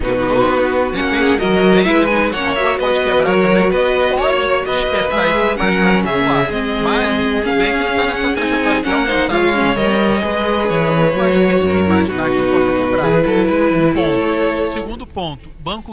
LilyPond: <<
  \new Staff \with { instrumentName = "violin" } { \time 4/4 \tempo 4 = 129 b'2 fis''4 dis''4 | e''8 gis''8 fis''8 e''8 dis''4 cis''4 | dis''4 cis''4 dis''4 e''4 | fis''4 e''4 dis''2 |
f''4. fis''8 gis''4 fis''4 | f''4 dis''2 cis''4~ | cis''2 b'2~ | b'2 cis''2 | }
  \new Staff \with { instrumentName = "violin" } { \time 4/4 fis'2~ fis'8 gis'8 ais'4 | b'4 cis''4 b'4 ais'4 | b'4 cis''4 b'2 | ais'4 gis'2.~ |
gis'2. ais'8 c''8 | cis''2 b'2~ | b'4 ais'4 fis'2 | gis'8 a'8 b'4 a'2 | }
  \new Staff \with { instrumentName = "viola" } { \time 4/4 dis'2 cis'4 fis'4 | e'8 dis'8 cis'8 fis'2~ fis'8~ | fis'2. gis'4 | cis'2 c'2 |
cis'2 dis'4 cis'8 dis'8 | f'8 cis'8 ais'4 gis'2 | fis'4. e'8 dis'2 | e'1 | }
  \new Staff \with { instrumentName = "cello" } { \time 4/4 b,4 b4 ais4 fis4 | gis4 ais4 b4 fis4 | b4 ais4 b8 ais8 gis4 | fis4 cis4 gis2 |
cis'2 c'4 ais4 | gis4 g4 gis4 e4 | fis4 fis,4 b,2 | e8 fis8 gis8 e8 a2 | }
>>